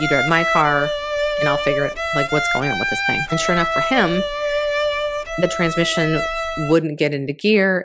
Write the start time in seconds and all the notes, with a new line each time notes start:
0.00 F5
0.30 E5
0.63 D5
1.95 E5
2.28 F5
2.61 G5
3.29 E5
3.93 D5
5.26 E5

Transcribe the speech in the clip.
You drive my car and I'll figure like what's going on with this thing. And sure enough, for him, the transmission wouldn't get into gear.